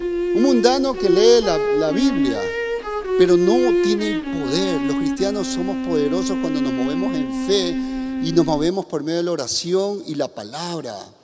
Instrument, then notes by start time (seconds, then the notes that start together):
viola
0.00 F4
0.94 F#4
1.42 G#4
1.87 C#4
2.35 A#4
2.82 G#4
3.04 F#4
3.29 F4
3.98 D#4
4.23 C#4
5.17 C4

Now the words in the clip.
un mundano que lee la Biblia, pero no tiene el poder. Los cristianos somos poderosos cuando nos movemos en fe y nos movemos por medio de la oración y la palabra.